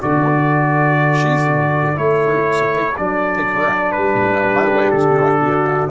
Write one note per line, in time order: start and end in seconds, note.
0.00 1.97 D3
0.00 1.95 F#4
0.00 4.42 A4
0.00 1.98 D5
1.95 2.95 A3
1.95 2.93 E4
1.95 2.96 C#5
2.97 3.96 F#3
2.97 5.90 D4
2.97 3.91 D5
3.91 4.91 G3
3.91 4.90 B4
4.42 5.41 G4
4.90 5.90 D3
4.90 5.89 A4
5.42 5.90 F#4